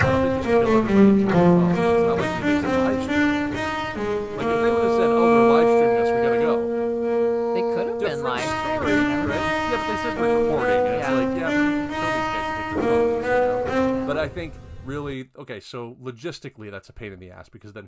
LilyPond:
\new Staff \with { instrumentName = "double bass" } { \time 4/4 \tempo 4 = 136 c'4 ais8 a8 g4 f4 | ais4 dis'8 d'8 c'4 d'4 | dis'4 gis4 ais2~ | ais1~ |
ais2. dis'4 | d'4 dis'2 ais4 | b4 c'4 d'4 dis'4~ | dis'4 ais4 b4 c'4 | }